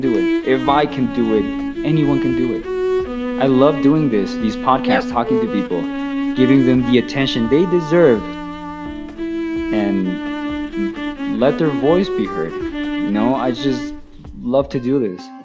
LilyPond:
\new Staff \with { instrumentName = "viola" } { \time 4/4 \tempo 4 = 137 e'4 dis'4 cis'2 | e'2 fis'4 b4 | cis'4 b2. | a8 b8 cis'4. d'8 e'8 cis'8 |
d'1~ | d'4 e'2 d'4~ | d'8 e'8 d'8 cis'8 b8 cis'8 d'8 fis'8 | g'8 fis'16 e'16 d'4 cis'8 d'16 e'16 d'4 | }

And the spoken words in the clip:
do it. If I can do it, anyone can do it. I love doing this, these podcasts, Yep. talking to people, giving them the attention they deserve, and let their voice be heard. You know, I just love to do this.